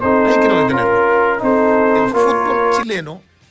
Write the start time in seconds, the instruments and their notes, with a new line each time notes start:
0.00 tuba C4, trombone D#4, horn A4, trumpet C5
0.69 tuba C#4, trombone F4, trumpet A#4, horn A#4
1.38 tuba C4, trombone D#4, horn A4, trumpet C5
2.11 tuba A#3, trombone F4, horn A#4, trumpet C#5